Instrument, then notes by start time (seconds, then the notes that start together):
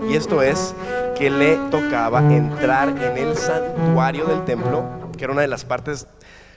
double bass
0.00 A3
0.27 G#3
0.48 F#3
0.85 B3
1.29 C#4
1.71 D4
2.14 D3
2.57 D4
2.75 C#4
2.97 B3
3.15 A#3
3.39 B3
3.76 E3
4.23 F#3
4.61 B2